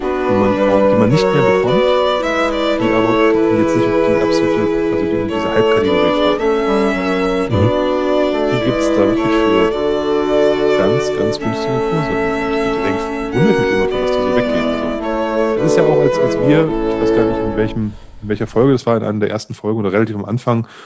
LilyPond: <<
  \new Staff \with { instrumentName = "violin" } { \time 4/4 \tempo 4 = 108 b'2 cis''4 d''4 | e''8 d''8 cis''4 b'2~ | b'4. cis''4 d''4 e''8~ | e''4. d''2~ d''8~ |
d''8 cis''4 d''2~ d''8~ | d''8 e''2.~ e''8 | fis''4 d''2 cis''4 | b'2 a'2 | }
  \new Staff \with { instrumentName = "horn" } { \time 4/4 fis'4 b'4 ais'4 b'4~ | b'4. a'4 gis'4.~ | gis'4. a'4. gis'8 a'8~ | a'8 ais'4 fis'2 b'8~ |
b'8 a'2.~ a'8~ | a'1 | fis'2 e'2 | fis'4 e'8 d'8 cis'2 | }
  \new Staff \with { instrumentName = "viola" } { \time 4/4 d'2 fis'2 | e'1~ | e'2~ e'8 d'4 cis'8~ | cis'4. d'2 e'8~ |
e'4. fis'2~ fis'8~ | fis'8 cis'2.~ cis'8~ | cis'4 b2 a4~ | a4 gis4 e2 | }
  \new Staff \with { instrumentName = "bassoon" } { \time 4/4 b4 g4 fis4 b4 | gis4 a4 e2~ | e4. a4 b4 a8 | g8 fis4 b4. a8 gis8~ |
gis8 a4 d2~ d8~ | d8 a2.~ a8 | ais4 b4 gis4 a4 | d4 e4 a,2 | }
>>